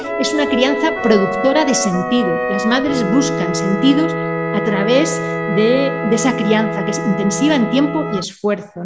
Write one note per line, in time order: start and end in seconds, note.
0.00 0.47 C#4
0.00 0.95 E4
0.00 1.91 E5
0.06 0.99 G#4
0.50 0.96 B3
0.95 1.90 A#3
0.95 2.83 F#4
0.95 1.93 C#5
1.90 2.84 B3
1.90 8.24 B4
1.90 2.86 D#5
2.84 8.24 E3
2.84 8.23 G#4
2.84 8.24 E5